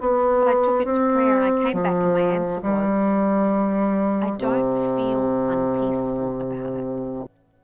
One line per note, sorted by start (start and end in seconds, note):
0.00 0.84 B3
0.84 1.72 C4
1.72 2.61 F3
2.61 4.38 G3
4.38 7.25 C3